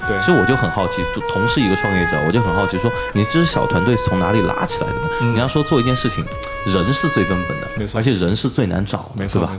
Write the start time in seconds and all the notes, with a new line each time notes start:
0.00 F#4
0.78 B4
1.19 A#4
1.58 G#4
2.34 A#4
2.73 B4
3.14 C#5
3.52 A#4
3.90 B4
4.69 A#4
5.46 D#5
6.25 C#5